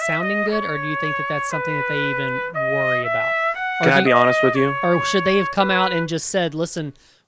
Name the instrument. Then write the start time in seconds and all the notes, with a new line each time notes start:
trumpet
0.00 E5
0.22 D#5
0.51 C#5
1.51 B4
2.54 D#5
3.03 E5
3.54 F#5
4.05 D#5
4.55 C#5
5.59 B4